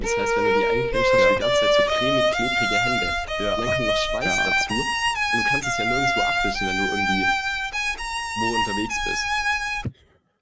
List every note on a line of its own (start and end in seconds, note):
0.02 0.92 A#4
0.92 1.39 C5
1.41 1.87 D5
1.87 2.32 D#5
2.32 3.26 F5
3.27 4.21 D#5
4.21 4.67 G5
4.69 5.15 A#5
5.15 5.62 G#5
5.62 6.54 F5
6.54 7.71 G5
7.72 7.96 G#5
7.98 8.89 A#5
8.89 9.82 G#5